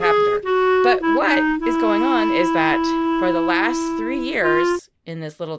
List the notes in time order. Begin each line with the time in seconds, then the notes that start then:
0.00 G#4
0.42 F#4
0.99 E4
1.21 D#4
1.58 E4
4.40 F4